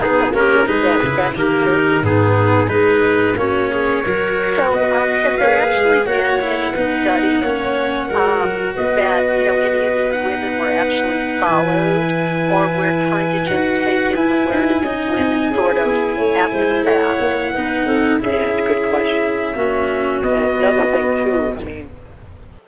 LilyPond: <<
  \new Staff \with { instrumentName = "trumpet" } { \time 4/4 \tempo 4 = 89 gis'8 ais'8 b'4 ais'4 gis'4 | b'4 cis''2 dis''4 | f''4 fis''2.~ | fis''4 dis''2 fis''4~ |
fis''4 gis''2. | fis''4 gis''2.~ | gis''4 fis''2 e''4~ | e''2 dis''2 | }
  \new Staff \with { instrumentName = "clarinet" } { \time 4/4 dis'8 g'8 gis'4 g'4 dis'4 | gis'4 fis'8 gis'8 ais'4 b'4~ | b'4 cis''4 b'4 cis''4 | ais'4 b'2.~ |
b'1~ | b'2 dis''4 gis'4 | cis''8 c''8 cis''4 b'8 a'8 gis'4~ | gis'4 fis'2. | }
  \new Staff \with { instrumentName = "cello" } { \time 4/4 b8 cis'8 dis'8 e'8 ais8 dis'8 b4 | dis'4 cis'4 fis'2 | gis'4 fis'8 e'8 dis'4 cis'4 | fis'2. dis'4~ |
dis'4 e'2. | fis'4 e'4 dis'4 e'4~ | e'2 dis'4 e'4~ | e'4 cis'4 b2 | }
  \new Staff \with { instrumentName = "tuba" } { \time 4/4 b8 ais8 gis8 cis8 dis4 gis,4 | gis4 ais4 fis4 b4 | ais8 gis8 ais4 b4 ais4 | gis8 fis8 b2.~ |
b4 e2. | dis'4 e'8 dis'8 cis'8 c'8 cis'8 b8 | a8 gis8 a8 ais8 b8 c'8 cis'4~ | cis'4 ais4 b2 | }
>>